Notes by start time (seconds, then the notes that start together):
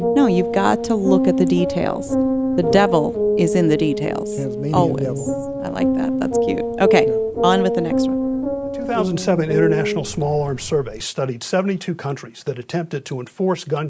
0.00 A#3
1.04 C4
1.56 C#4
2.09 C4
2.62 A#3
3.13 G#3
4.74 C#3
5.25 C#4
5.78 C4
6.31 A#3
6.81 A3
7.37 A#3
7.89 C4
8.42 C#4
8.94 F#3
9.48 G#3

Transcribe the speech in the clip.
No, you've got to look at the details. The devil is in the details. Tasmanian Always. devil. I like that. That's cute. Okay, on with the next one. The The 2007 International Small Arms Survey studied 72 countries that attempted to enforce gun